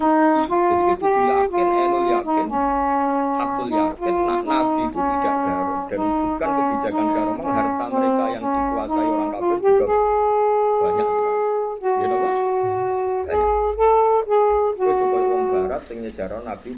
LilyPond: \new Staff \with { instrumentName = "saxophone" } { \time 4/4 \tempo 4 = 122 dis'4 f'4 g'4 f'4~ | f'8 dis'8 cis'2~ cis'8 dis'8 | f'4 dis'4 cis'2 | dis'4 cis'4 dis'4 cis'4 |
c'4 cis'4 dis'4 f'8 g'8 | gis'1 | fis'2. gis'4 | a'4 gis'4 fis'2 | }